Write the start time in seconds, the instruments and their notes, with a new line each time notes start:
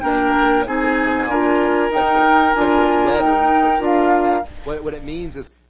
0.00 bassoon A#3, clarinet D4, oboe A#4, flute G5
0.65 bassoon C4, clarinet D#4, oboe G#4, flute G#5
1.29 bassoon D4, clarinet F4, oboe A#4
1.90 bassoon D#4, clarinet D#4, flute G5
2.53 bassoon D4, clarinet F4, flute G#5
3.14 bassoon D#4, clarinet D#4, flute G5
3.79 bassoon D4, clarinet F4, flute F5